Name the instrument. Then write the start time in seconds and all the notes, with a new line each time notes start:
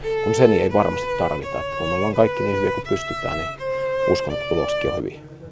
violin
0.03 A4
0.69 B4
1.43 C#5
2.13 B4
2.85 E5
3.58 C5
4.29 D5